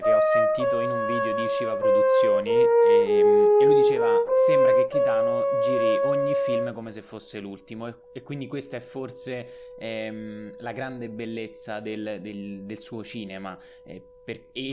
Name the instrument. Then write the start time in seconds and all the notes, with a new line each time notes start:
horn
0.01 D#5
0.59 C#5
1.81 C5
2.46 A#4
3.06 G#4
3.95 A#4
4.27 C5
4.91 C#5
6.73 B4